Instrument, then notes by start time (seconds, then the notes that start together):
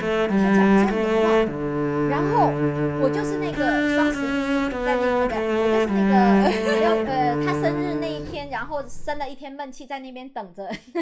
cello
0.00 A3
0.29 G3
0.89 A3
1.47 D3
3.56 D4
4.14 C#4
4.71 B3
5.30 A3
5.88 G3
6.47 A3
7.07 D3